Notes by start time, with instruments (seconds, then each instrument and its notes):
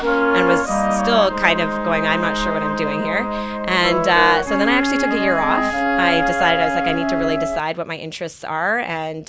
0.00 bassoon A#3, clarinet C#4, oboe F4
0.06 flute C#5
0.65 bassoon G3, clarinet A#3, oboe D#4, flute D#5
0.97 flute C#5
1.29 bassoon G#3, clarinet G#3, flute C5
3.80 bassoon E3, oboe E4, flute C#5
4.12 bassoon D#3, oboe F#4
4.44 bassoon C#3, clarinet C#4, oboe G#4
5.08 bassoon G#3, flute D#5
5.41 clarinet C4
5.71 bassoon C#3, clarinet C#4, flute F5
6.98 flute E5